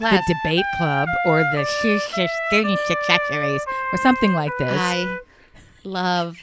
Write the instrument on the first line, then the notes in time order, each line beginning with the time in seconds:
trumpet
0.00 A5
0.56 G5
1.06 F5
1.56 D5
2.12 E5
2.63 D5
3.66 C5
4.46 B4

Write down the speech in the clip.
class. the debate club or the student successories or something like this. i love